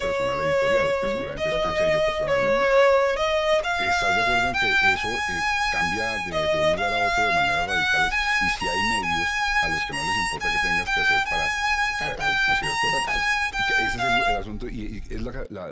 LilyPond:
\new Staff \with { instrumentName = "violin" } { \time 4/4 \tempo 4 = 133 cis''2. dis''4~ | dis''4 cis''2 dis''4 | f''2 g''4 gis''4~ | gis''2 dis''4 f''4~ |
f''4 fis''4 gis''4 ais''4 | gis''2 ais''4 gis''4 | g''4 gis''2 g''4 | ais''4 gis''4 g''4 f''4 | }